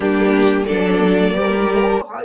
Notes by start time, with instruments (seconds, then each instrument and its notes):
0.00 cello G3, viola A#3, violin D4 G4
0.66 cello F#3, viola D4, violin A4 D5
1.34 cello G3, viola G4, violin A#4